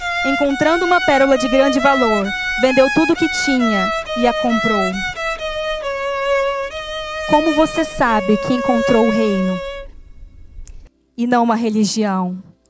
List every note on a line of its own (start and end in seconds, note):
0.00 0.45 F5
0.49 1.34 F#5
1.34 1.78 D#5
1.78 2.23 E5
2.24 2.68 F#5
2.68 3.13 G#5
3.15 3.59 F#5
3.59 4.04 E5
4.05 4.48 D#5
4.48 4.92 E5
4.92 5.15 F#5
5.15 5.38 E5
5.38 5.82 D#5
5.82 6.70 C#5
6.70 8.04 D#5
8.07 9.86 C#5